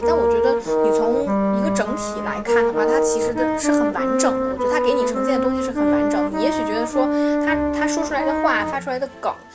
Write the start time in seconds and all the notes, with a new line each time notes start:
0.00 A#3
0.64 D#3
1.25 G3
1.83 G#3
2.45 A#3
2.72 D#3
3.34 D#4
3.62 D4
3.96 C4
4.56 B3
5.12 C4
5.74 D4
6.31 D#4
6.91 D4
8.17 D#4